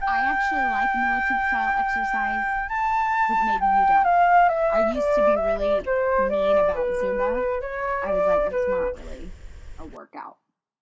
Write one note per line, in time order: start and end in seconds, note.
0.00 2.69 G5
2.69 3.58 A5
3.60 4.04 G5
4.04 4.48 F5
4.48 4.93 E5
4.94 5.35 D5
5.35 5.58 E5
5.58 5.81 D5
5.86 6.29 C5
6.29 6.74 D5
6.74 7.61 B4
7.61 8.05 C#5
8.05 8.50 D5
8.51 8.96 B4